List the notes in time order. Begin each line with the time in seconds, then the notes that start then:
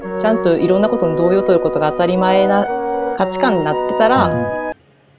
0.00 F#3 F#4 A#4 C#5
0.56 B2 B4 D#5
2.12 B3 D#4 F#5
2.65 A#3 C#4 C#5
2.91 B4
3.17 F#3 F#4 C#5 A#5
3.44 A#4
3.68 B3 D#5
4.21 F4 G#5
4.49 D#4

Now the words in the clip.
ちゃんといろんなことに同意を取ることが当たり前な価値観になってたら、うん